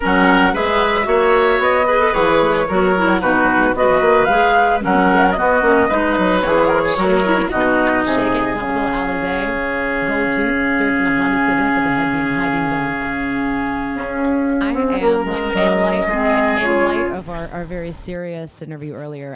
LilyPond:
<<
  \new Staff \with { instrumentName = "flute" } { \time 4/4 \tempo 4 = 112 fis''4 e''2 dis''4 | cis''2 b'4 dis''4 | f''4 fis''4 dis''2 | cis''2 dis''2 |
f''1~ | f''1~ | f''1~ | f''4 dis''2 cis''4 | }
  \new Staff \with { instrumentName = "oboe" } { \time 4/4 ais'4 b'4 cis''4. b'8~ | b'4 ais'4 fis'4 b'4~ | b'4 ais'4 fis'4 b'4~ | b'8 ais'16 gis'16 ais'4 fis'4 gis'4~ |
gis'1~ | gis'1~ | gis'1 | ais'2 gis'2 | }
  \new Staff \with { instrumentName = "clarinet" } { \time 4/4 cis'4 gis'4 fis'4. gis'16 a'16 | gis'4 fis'8 e'8 dis'4 fis'4 | gis'4 cis'4 b8 cis'8 dis'4 | gis'4 fis'8 e'8 dis'2 |
cis'1~ | cis'1~ | cis'1~ | cis'2 c'4 f'4 | }
  \new Staff \with { instrumentName = "bassoon" } { \time 4/4 fis4 gis4 ais4 b4 | e4 fis4 b,4 b8 ais8 | gis4 fis4 b8 ais8 gis8 fis8 | e4 fis4 b,4 c4 |
cis1~ | cis1~ | cis2 cis'4. c'8 | ais8 gis8 fis4 gis4 cis4 | }
>>